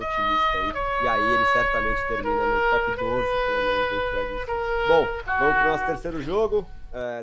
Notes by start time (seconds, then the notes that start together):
0.00 D#5
0.74 C#5
2.23 A#4
2.97 B4
4.47 A#4
5.26 F#4